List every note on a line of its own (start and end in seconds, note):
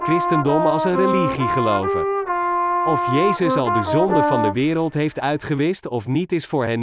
0.00 0.45 F4
0.46 0.92 D#4
0.92 1.37 C4
1.38 1.82 F4
1.82 2.26 G4
2.26 3.40 F4
3.40 3.63 C4
3.65 3.85 F4
3.85 4.08 D#4
4.09 4.55 D4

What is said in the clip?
christendom als een religie geloven. Of Jezus al de zonde van de wereld heeft uitgewist of niet is voor hen